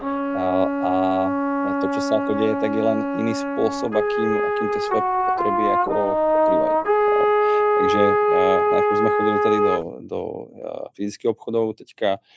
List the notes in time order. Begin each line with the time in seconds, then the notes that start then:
0.00 C#4
3.92 G#4
4.90 F#4
5.37 F4
5.89 D#4
6.85 G#4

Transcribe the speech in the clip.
a, a to, čo sa ako deje, tak je len iný spôsob, akým, akým tie svoje potreby ako pokrývajú. Jo. Takže uh, najprv jsme chodili tady do, do uh, fyzických obchodov, teďka